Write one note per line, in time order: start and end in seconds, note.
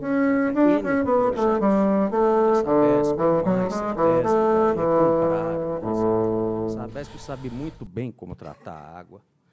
0.00 0.53 C#4
0.53 0.80 D4
0.83 1.04 C#4
1.04 1.31 B3
1.36 1.59 A3
1.59 2.10 G3
2.10 2.63 A3
2.65 3.16 D3
3.16 3.43 E3
3.44 3.69 F#3
3.69 3.95 G#3
3.95 4.22 E3
4.22 4.75 A3
4.75 5.80 E3
5.81 6.86 A2